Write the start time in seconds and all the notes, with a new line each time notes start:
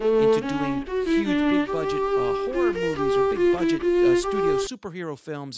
0.00 A3
0.41 C#4
0.87 F#4
1.06 E4
1.25 D4
1.67 G4
2.54 F4
2.74 A#4
2.96 G4
3.36 F4
3.59 E4
3.81 F4
4.22 G4